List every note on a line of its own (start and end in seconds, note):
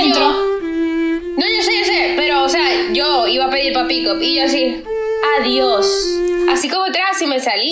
0.00 0.60 G4
0.61 1.21 E4
1.21 3.61 F4
3.62 4.82 E4
4.85 5.42 A4
5.42 6.02 G4
6.02 6.62 F4